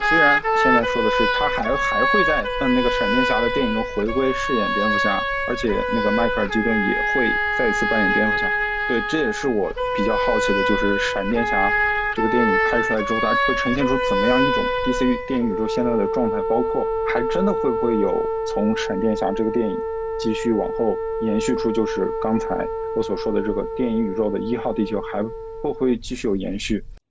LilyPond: \new Staff \with { instrumentName = "oboe" } { \time 4/4 \tempo 4 = 74 gis'8 a'8 b'4 cis''4 b'4~ | b'4 cis''2 b'4 | gis'1 | b'2 gis'4 a'4 |
cis''4 b'2 a'4~ | a'1~ | a'1~ | a'1 | }